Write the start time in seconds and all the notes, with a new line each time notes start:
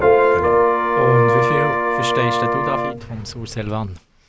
0.00 A3 F4 C5 F5
0.40 A#3 A#4 D5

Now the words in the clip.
auch, genau. Und wie viel verstehst du, David, vom Sur Selvan?